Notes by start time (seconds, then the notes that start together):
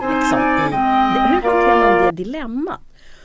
0.00 C4 D#4 C5 G#5
0.35 D5
0.70 G#3 C4 D#5 G5
1.41 A#3 F4 D5 F5